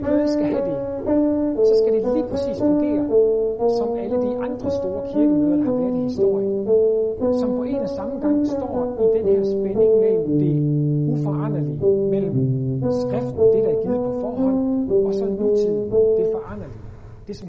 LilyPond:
\new Staff \with { instrumentName = "tuba" } { \time 4/4 \tempo 4 = 117 d'4 cis'4 d'4 a4 | b8 cis'8 d'4 a4 ais4 | b4 cis'4 d'4 b4 | g4 a4 b4 cis'4 |
d'8 cis'8 b8 a8 g4 a4 | d2. g4 | c4 b4 a4 b4 | c'4 g4 gis4 a4 | }